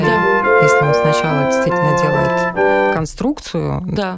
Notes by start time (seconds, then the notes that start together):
0.00 F3 F4 A4 A5
0.21 G3 A#4
0.43 A3 C5 F5
0.83 A#3 D5 G5
1.26 C4 E4 C5
1.67 F3 F4 A5
2.13 E4
2.54 G3 D4 B4 G5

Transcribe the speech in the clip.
Да. И если он сначала действительно делает конструкцию, да.